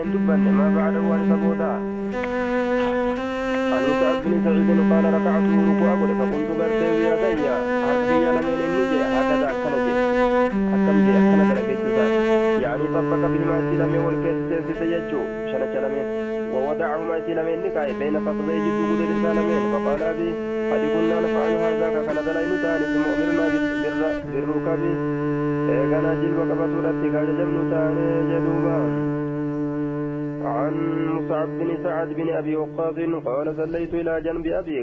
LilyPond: \new Staff \with { instrumentName = "cello" } { \time 4/4 \tempo 4 = 57 g2 b4 c'4 | g2 a4 b4 | c'4 b4 g4 a4 | d2 a2~ |
a4 gis2 a4~ | a4 d'2 d4~ | d1~ | d1 | }